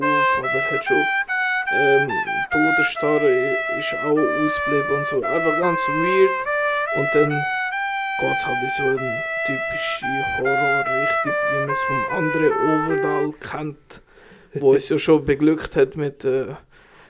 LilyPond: \new Staff \with { instrumentName = "trumpet" } { \time 4/4 \tempo 4 = 144 c''4 e''4 g''4 fis''4 | g''4 a''8 g''8 f''4 e''4~ | e''2 d''2~ | d''8 e''4 c''2 d''8~ |
d''8 e''4 fis''4 g''4.~ | g''4. e''2~ e''8 | g''4 f''4 e''4 d''4 | c''4 b'4 a'4 g'4 | }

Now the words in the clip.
auf, aber hat schon ähm, Todesstarre ist auch ausgeblieben und so. Einfach ganz weird. Und dann geht es halt in so eine typische Horrorrichtung, wie man es vom anderen Overdal kennt, wo es ja schon beglückt hat mit äh,